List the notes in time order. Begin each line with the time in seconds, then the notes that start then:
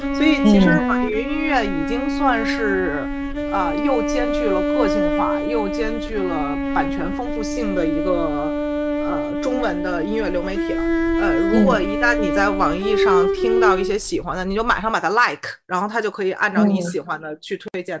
0.00 C#4
0.56 B3
1.13 C#4
3.34 D4
6.13 C#4
7.23 D4
10.55 E4
11.68 D4
12.80 G4
13.35 F#4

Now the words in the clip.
所以其实网易云音乐已经算是。啊、呃，又兼具了个性化，又兼具了版权丰富性的一个呃中文的音乐流媒体了。呃，如果一旦你在网易上听到一些喜欢的，你就马上把它 like，然后它就可以按照你喜欢的去推荐。